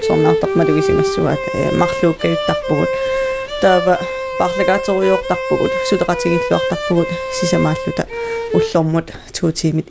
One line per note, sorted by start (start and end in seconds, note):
0.00 0.43 A4
0.43 1.29 G4
1.29 2.16 C5
2.19 2.61 D5
2.61 3.47 C5
3.47 3.91 D5
3.94 5.00 C5
5.00 5.21 B4
5.21 6.08 C5
6.10 6.50 B4
6.50 6.72 C5
6.72 6.93 D5
6.94 8.03 C5
8.08 8.50 A#4
8.50 8.71 A4